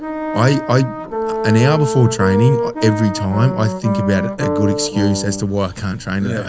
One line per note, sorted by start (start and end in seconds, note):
0.00 1.09 D#4
1.10 2.17 A3
2.17 2.72 A#3
2.74 3.29 D#4
3.30 3.82 F#3
3.82 4.36 G3
4.37 4.90 D3
4.90 5.45 G2